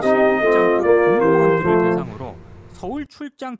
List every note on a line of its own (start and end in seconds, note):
0.00 0.40 C4
0.00 0.43 D#4
0.00 0.40 G4
0.00 0.82 D#5
0.40 0.81 A3
0.40 0.83 C4
0.40 1.21 F4
0.82 1.63 A#3
0.82 1.19 A#3
0.82 1.20 D5
1.19 1.60 E3
1.19 1.61 G4
1.19 2.00 C5
1.63 2.03 F3
1.63 2.03 A3
1.63 2.06 F4